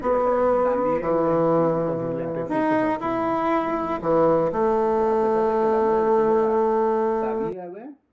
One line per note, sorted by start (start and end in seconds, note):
0.01 1.01 B3
1.01 2.48 E3
2.48 2.98 D#4
3.00 4.00 E4
4.01 4.51 E3
4.51 7.51 A3